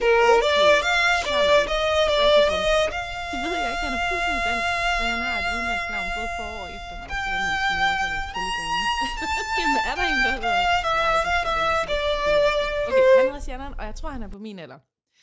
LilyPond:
\new Staff \with { instrumentName = "violin" } { \time 4/4 \tempo 4 = 144 ais'4 d''4 f''4 d''4 | dis''4 d''4 dis''4 f''4~ | f''1~ | f''1~ |
f''4 g''2. | ais''2 a''2 | g''4 f''4 e''4 f''8 e''8~ | e''8 d''2~ d''8 c''4 | }